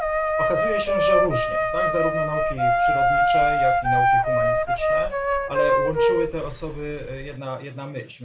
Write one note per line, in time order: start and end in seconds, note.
0.00 0.85 D#5
0.86 1.28 D5
1.28 2.55 D#5
2.56 3.83 F5
3.83 4.23 G5
4.23 4.65 D#5
4.66 4.77 F5
4.77 5.09 D#5
5.09 5.52 C#5
5.52 5.93 C5
5.93 6.35 A#4